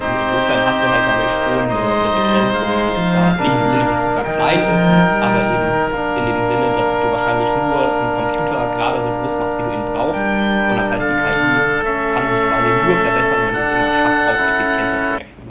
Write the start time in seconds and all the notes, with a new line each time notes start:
0.00 C4 D#4 G4 C5
1.27 A#3
1.68 G#3 C5 D#5
2.13 G3
2.52 G#3 F5
2.96 F3
3.38 A#3 D4 A#4
4.23 D#3 D#4 G5
4.67 F3
5.10 G3
5.50 D#3
5.91 A#3 D4 F5
10.11 G3 G5
10.98 D3 A4 F5
11.81 A3 C#4 E5
13.51 D4 F#5
14.36 C#4 E4